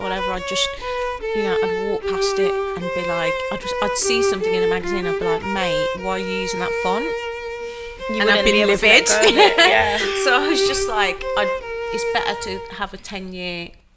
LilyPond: \new Staff \with { instrumentName = "violin" } { \time 4/4 \tempo 4 = 150 ais'8 b'8 cis''4 b'4 a'4~ | a'4 g'2 c''4~ | c''4 b'4 g'4 a'4 | f'8 g'8 a'8 ais'8 c''4 ais'4~ |
ais'1 | c''2 ais'2~ | ais'4 g'2. | c''4 ais'2. | }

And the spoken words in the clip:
whatever i'd just you know, I'd walk past it and be like, I'd, just, I'd see something in a magazine, I'd be like, mate, why are you using that font? You And been be able livid. it, Yeah. So I was just like, I'd, it's better to have a 10 year